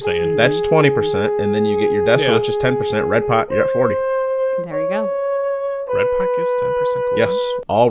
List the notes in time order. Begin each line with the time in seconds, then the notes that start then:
0.00 G#4
3.48 C5
4.70 C#5
5.87 B4